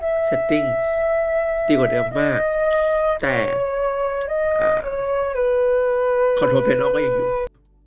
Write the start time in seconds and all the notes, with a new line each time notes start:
0.00 E5
2.10 D#5
3.22 C#5
4.27 D#5
4.82 C#5
5.34 B4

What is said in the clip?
settings ดีกว่าเดิมมากแต่อ่า control panel ก็ยังอยู่